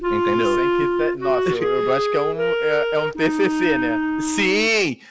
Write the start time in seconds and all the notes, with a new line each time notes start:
0.00 F4
1.18 F#4
1.57 G#4
2.35 A#4
3.14 D#4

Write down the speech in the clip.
entendeu? Sem critério. Nossa, eu, eu gosto que é um, é, é um TCC, né? Sim!